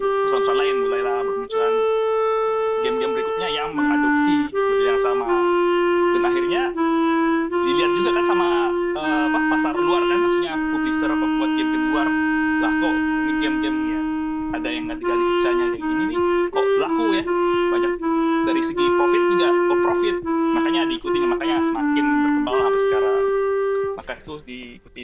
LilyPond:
\new Staff \with { instrumentName = "clarinet" } { \time 4/4 \tempo 4 = 80 g'2 a'2~ | a'4 d'4 g'4 f'4~ | f'4 e'4 f'2 | dis'4 f'4 dis'2~ |
dis'1 | f'4 dis'8 f'8 g'8 e'8 f'4 | e'4 f'2 e'4 | f'8 e'8 d'4 g'2 | }